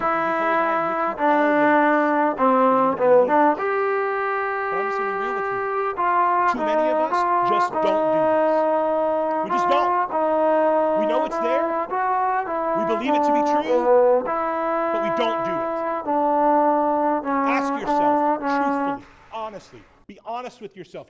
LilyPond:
\new Staff \with { instrumentName = "trombone" } { \time 4/4 \tempo 4 = 101 e'2 d'2 | c'4 b8 d'8 g'2~ | g'2 f'4 dis'4 | f'4 dis'2. |
f'4 dis'2 e'4 | fis'4 e'4 d'4 b4 | e'2. d'4~ | d'4 cis'4 d'4 cis'4 | }